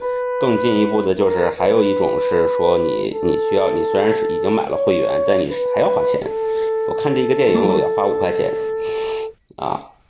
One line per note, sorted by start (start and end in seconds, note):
0.00 1.14 B4
1.17 1.55 A#4
1.57 3.11 B4
3.11 4.67 A4
4.68 5.46 C#5
5.48 6.22 B4
6.22 9.34 A4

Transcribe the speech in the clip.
更进一步的就是还有一种是说你你需要你虽然是已经买了会员，但你还要花钱。我看这一个电影我要花五块钱，啊。